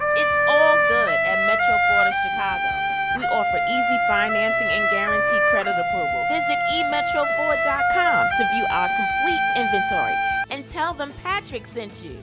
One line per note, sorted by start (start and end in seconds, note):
0.00 1.07 D5
1.07 1.59 E5
1.59 2.11 F5
2.11 3.18 G5
3.21 4.28 F5
4.28 5.06 E5
5.06 5.60 D5
5.64 7.22 F5
7.22 7.76 E5
7.77 8.30 F5
8.30 10.44 G5